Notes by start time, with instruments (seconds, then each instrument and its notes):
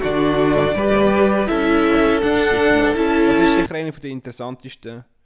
0.00 cello D3, viola D4, violin F#4 D5
0.74 cello G3, viola G4, violin B4
1.47 cello C#4, viola E4, violin A4 E5
2.21 cello D4, viola D4, violin F#5
2.95 cello C#4, viola E4, violin A5